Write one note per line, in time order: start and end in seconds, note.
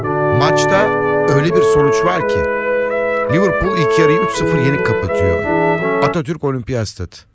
0.00 0.72 D3
0.00 1.45 D4
0.00 0.73 F#4
0.00 1.48 D5
0.75 1.47 B3
0.75 1.45 G#4
1.45 2.19 A3
1.45 5.42 E4
1.45 2.18 A4
1.45 2.19 C#5
2.19 3.63 G#3
2.19 3.63 B4
2.19 2.89 B4
2.89 3.25 E5
3.28 3.64 D5
3.63 4.35 A3
3.63 4.34 A4
3.63 4.33 C#5
4.33 4.72 E3
4.33 4.70 G#4
4.33 5.05 B4
4.72 5.09 F#3
4.72 5.05 A4
5.05 5.45 G#3
5.05 5.42 B4
5.05 6.16 E5
5.42 5.79 E3
5.42 5.78 D4
5.42 5.79 G#4
5.79 6.15 F#3
5.79 6.16 C#4
5.79 6.15 A4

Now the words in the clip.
Maçta öyle bir sonuç var ki Liverpool ilk yarıyı 3-0 yenik kapatıyor. Atatürk Olimpiyat Stadı.